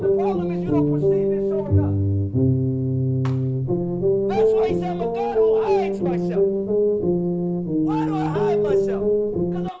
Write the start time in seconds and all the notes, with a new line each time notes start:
0.00 G3
0.33 F3
0.68 D3
1.00 G3
1.69 G2
2.33 C3
3.68 F3
4.01 G3
4.34 A3
4.68 F3
5.00 A#3
5.33 A3
5.65 G3
6.01 F3
6.34 G3
6.67 G#3
7.02 F3
7.65 D#3
8.34 G#3
8.68 G3
8.99 G#3
9.35 F3